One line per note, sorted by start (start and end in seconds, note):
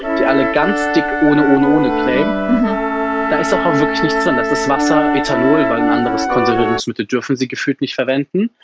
0.00 0.52 C#4
0.00 0.55 E4
0.00 1.59 A4
0.00 0.54 E5
0.54 2.63 D4
0.54 1.33 D4
0.54 2.11 F#5
1.33 1.59 C#4
1.60 1.86 B3
1.60 2.62 B4
1.86 2.11 A3
2.11 2.63 G3
2.11 4.72 E5
2.62 4.72 A3
2.62 4.72 C#4
2.62 6.27 A4
4.72 5.25 D4
4.72 5.26 D4
4.72 5.24 F#5
5.25 5.75 C#4
5.25 5.74 E4
5.25 5.75 E5
5.74 6.00 D4
5.74 6.01 D4
5.74 6.79 F#5
6.01 6.27 C#4
6.01 6.27 E4
6.27 6.53 B3
6.27 6.79 F#4
6.27 6.54 D5
6.54 6.80 A3
6.54 6.80 C#5